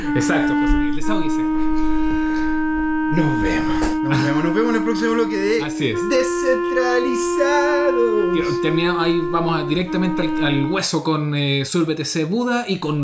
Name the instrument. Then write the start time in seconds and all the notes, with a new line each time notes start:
clarinet
0.00 D4
0.98 D#4
5.90 F4
9.83 D#4